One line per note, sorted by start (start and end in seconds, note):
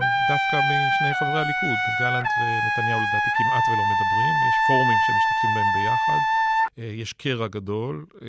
0.00 1.11 G5
1.11 2.22 F#5
2.24 3.34 G#5
3.34 6.68 A5